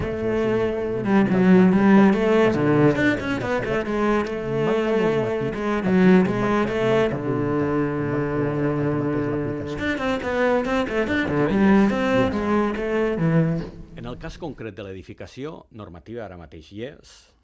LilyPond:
\new Staff \with { instrumentName = "cello" } { \time 4/4 \tempo 4 = 141 a2~ a8 g8 fis4 | g4 a4 d4 d'8 cis'8 | b8 a8 gis4 a2~ | a4 gis8. fis4 gis4 a16~ |
a8. d2.~ d16~ | d2. d'8 c'8 | b4 c'8 a8 d'8 d8 g4 | c'4 gis4 a4 e4 | }